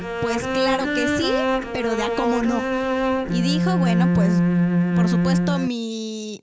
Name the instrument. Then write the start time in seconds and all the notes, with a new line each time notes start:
cello
0.00 A#3
0.41 C4
0.83 D4
1.21 C4
1.63 A#3
2.44 C4
3.28 F3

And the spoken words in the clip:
pues claro que sí, pero de a cómo no. Y dijo, bueno, pues por supuesto mi,